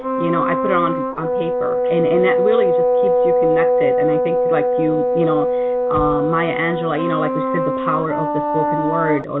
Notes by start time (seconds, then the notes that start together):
0.00 C4
1.19 B3
6.94 C4
8.08 D4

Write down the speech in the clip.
you know, I put it on on paper and and that really just keeps you connected and I think like you, you know, uh, Maya Angelou, you know, like we said, the power of the spoken word or